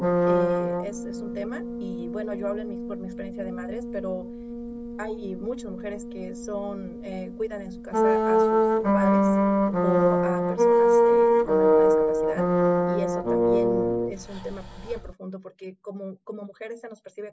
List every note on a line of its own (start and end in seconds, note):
0.00 0.85 F3
0.85 7.91 A#3
7.92 8.80 A3
8.83 9.71 G3
9.72 10.56 F3
10.56 11.45 A#3
11.46 12.34 D#3
12.36 13.23 F3
13.23 14.11 A#2